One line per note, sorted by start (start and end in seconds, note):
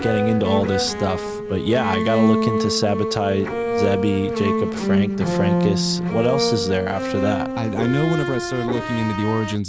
0.00 0.43 B3
0.43 0.65 A3
0.65 0.87 B3
0.87 1.72 G#3
1.72 3.46 A3
3.48 4.34 A#3
4.34 4.77 A3
4.78 5.22 G3
5.23 6.09 F3
6.09 6.92 A#3
6.92 7.79 C4
7.81 8.68 F4
8.70 9.56 D#4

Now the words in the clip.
getting into all this stuff. But yeah, I got to look into Sabbatai Zevi, Jacob, Frank, the Frankists. What else is there after that? I, I know whenever I started looking into the origins